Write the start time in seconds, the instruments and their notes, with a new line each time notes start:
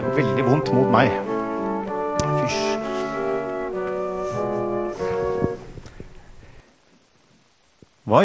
0.00 double bass C3, trombone E4, horn G4, flute C5
0.63 double bass G3, trombone D4, flute B4
1.23 double bass A3, trombone C#4, horn E4, flute A4
1.55 double bass G3
1.86 double bass F#3, trombone D4, horn A4, flute D5
2.18 double bass D3, horn F#4
2.47 double bass A3, horn G4, flute E5
2.80 trombone C#4, horn F#4
3.12 double bass A#3, horn G4
3.42 horn F#4
3.72 trombone F#3, double bass B3, flute D5
4.31 double bass B2, trombone G#3, horn F4
4.96 double bass F#3, trombone A#3, horn F#4, flute C#5